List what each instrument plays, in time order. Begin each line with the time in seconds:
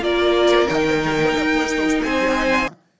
0.00 cello A#3, viola F4, violin A#4 D5
0.67 cello D#3, viola D#4, violin G5
1.34 cello D#4
2.03 cello C4, violin C5 G#5